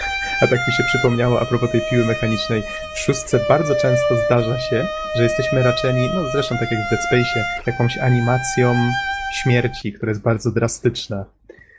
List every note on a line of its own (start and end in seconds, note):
0.00 0.54 G5
0.54 1.07 F5
1.07 3.25 D#5
3.30 4.36 D5
4.36 6.50 D#5
6.50 7.59 F5
7.65 9.82 G5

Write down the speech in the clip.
A tak mi się przypomniało a propos tej piły mechanicznej. W szóstce bardzo często zdarza się, że jesteśmy raczeni, no zresztą tak jak w Dead Space'ie, jakąś animacją śmierci, która jest bardzo drastyczna.